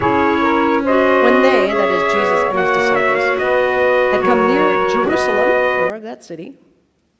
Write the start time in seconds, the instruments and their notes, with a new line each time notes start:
0.00 double bass C#4, clarinet E4, saxophone G#4, trumpet C#5
0.41 saxophone A#4
0.83 clarinet F#4, saxophone C5, trumpet D#5
1.66 clarinet G#4, trumpet E5
1.73 saxophone C#5
2.14 double bass B3
2.51 double bass A#3, clarinet F#4, trumpet F#5
2.95 trumpet E5
3.15 trumpet F5
3.37 double bass B3, saxophone B4, trumpet D#5
4.20 double bass F#3, saxophone A#4, trumpet C#5
5.08 double bass B3, saxophone B4, trumpet D#5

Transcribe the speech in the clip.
When they, that is Jesus and his disciples, had come near Jerusalem, remember that city,